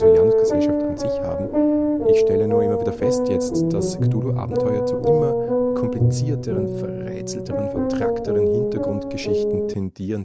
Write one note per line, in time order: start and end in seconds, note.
0.00 0.49 A3
0.49 0.97 D4
0.97 1.47 C#4
1.52 2.00 D4
2.00 2.49 A3
2.49 2.99 A#3
3.00 3.50 B3
3.51 3.76 E3
3.77 3.98 F#3
3.98 4.48 B2
4.51 5.01 B3
5.03 5.47 A#3
5.47 5.97 B3
5.99 6.49 B2
6.49 7.49 F#3
7.49 7.74 C#4
7.76 8.00 C4
8.00 8.25 A#3
8.25 8.75 G#3
8.75 9.24 C#4
9.24 9.74 G#3